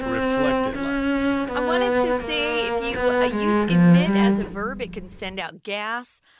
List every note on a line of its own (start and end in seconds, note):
0.00 0.73 C4
0.75 1.48 C#4
1.48 2.20 B3
2.20 2.93 A#3
2.95 3.31 B3
3.31 3.68 G#3
3.68 4.05 F3
4.05 4.41 G3